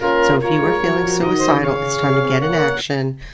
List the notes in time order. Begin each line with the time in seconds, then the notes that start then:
0.00 A#3 C#4 F4 A#4
0.41 F4 A#4 C#5
0.60 G#3
0.81 F#3 F#4
1.02 F3
1.21 D#3 D#5
1.37 C5
1.60 C#3 G#4 C#5 F5
2.03 C#4
2.22 C4
2.40 A#3 A#4 F#5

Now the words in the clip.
So if you are feeling suicidal, it's time to get in action,